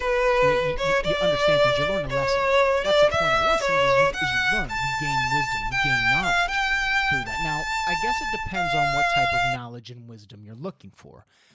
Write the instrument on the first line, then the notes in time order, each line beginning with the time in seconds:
violin
0.00 B4
0.77 C#5
1.03 D5
2.09 C#5
2.84 D5
3.11 E5
3.61 C#5
4.13 F#5
4.69 A5
5.71 G5
6.23 F5
6.47 G5
7.26 A5
8.53 F5